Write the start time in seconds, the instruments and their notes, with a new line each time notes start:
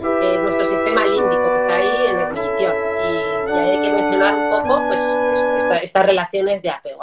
0.00 tuba E4, trombone G4, horn B4, trumpet E5
1.16 tuba B3, trombone F#4, trumpet D5
2.32 tuba C#4, trombone E4, horn A4, trumpet E5
3.46 trombone D4, tuba D4, trumpet F#5
4.63 tuba B3, horn B4, trumpet G#5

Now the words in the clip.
Eh, nuestro sistema límbico que está ahí en ebullición y, ahí hay que mencionar un poco, pues eso, estas relaciones de apego.